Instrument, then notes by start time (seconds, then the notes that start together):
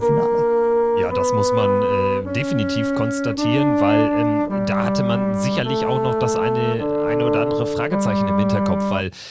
bassoon
0.00 A#3
1.09 B3
2.24 C#4
3.36 D4
4.49 G3
5.63 A3
6.77 D3
7.89 G3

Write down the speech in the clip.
Finale. Ja, das muss man äh, definitiv konstatieren, weil ähm, da hatte man sicherlich auch noch das eine, eine oder andere Fragezeichen im Hinterkopf, weil